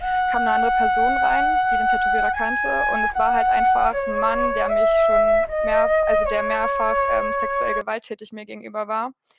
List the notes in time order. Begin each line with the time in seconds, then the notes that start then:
0.00 F#5
2.33 G#5
3.13 F#5
3.92 C#5
4.68 E5
5.48 D#5
6.25 C#5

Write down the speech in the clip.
kam eine andere Person rein, die den Tätowierer kannte und es war halt einfach ein Mann, der mich schon mehr, also der mehrfach ähm, sexuell gewalttätig mir gegenüber war.